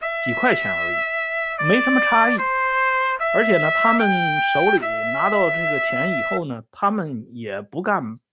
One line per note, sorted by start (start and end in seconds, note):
0.01 1.58 E5
1.58 2.38 D5
2.38 3.18 C5
3.19 3.99 E5
3.99 4.79 G5
4.81 6.41 E5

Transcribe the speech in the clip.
几块钱而已，没什么差异。而且呢，他们手里拿到这个钱以后呢，他们也不干